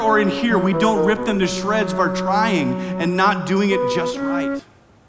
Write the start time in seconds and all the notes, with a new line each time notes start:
0.00 C#3
0.49 F#3
0.70 E3
0.93 D#3
1.14 B2
1.40 F#3
3.67 B3
4.13 C#4